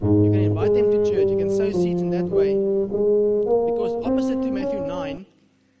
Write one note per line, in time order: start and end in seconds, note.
0.00 0.58 G#2
0.59 1.14 G#3
1.14 1.72 G3
1.72 2.30 F3
2.30 2.88 G3
2.92 3.46 G#3
3.46 4.04 A#3
4.04 4.59 C4
4.59 5.17 C#4